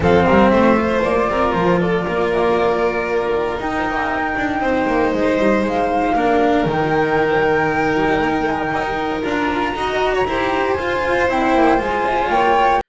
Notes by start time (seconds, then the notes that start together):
0.00 F3 C4 A4 F5
0.25 G3 A#4
0.49 A3 C5 E5
0.76 F4
1.03 A#3 D5
1.28 C4 A#4
1.53 F3 C5
1.80 A4 D5
2.04 A#3 A#4
3.57 D#4 G5
4.37 D4
4.60 C4 C5
4.86 A#3
5.13 G#3 D#5
5.38 G3
5.62 G#3 F5
6.14 A#3 D4 A#4
6.65 D#3 D#4 G5
8.71 D#4
9.22 D4 F4 A#5
9.74 D#4 F#4 D#5
10.14 C#5
10.25 E4 G4 C5
10.73 F4 G#5
10.79 F4
11.28 C4 E4 G5
11.54 A#3
11.77 G#3 F4 G#5
12.29 A#3 C#5 G5